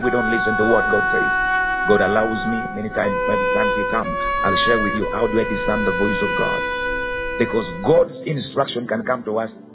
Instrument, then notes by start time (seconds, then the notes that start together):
oboe
0.00 F#4
3.02 B4
4.03 C#5
5.00 B4